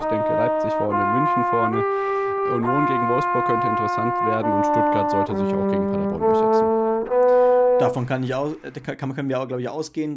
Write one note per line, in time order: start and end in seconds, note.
0.00 0.88 D#4
0.91 1.72 F4
1.72 2.60 G4
2.65 4.41 F4
4.41 5.29 D4
5.31 6.17 G3
6.17 7.05 A3
7.06 7.95 B3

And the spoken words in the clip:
Ich denke, Leipzig vorne, München vorne. Union gegen Wolfsburg könnte interessant werden und Stuttgart sollte sich auch gegen Paderborn durchsetzen. Davon kann ich auch, äh, kann, können wir auch, glaube ich, ausgehen.